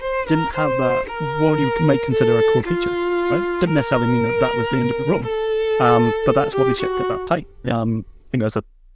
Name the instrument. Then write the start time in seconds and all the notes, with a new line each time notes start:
violin
0.00 C5
0.26 A#4
0.53 C5
1.08 A#4
2.11 A4
2.65 F4
3.65 A#4
5.23 A4
6.51 G4
6.78 F#4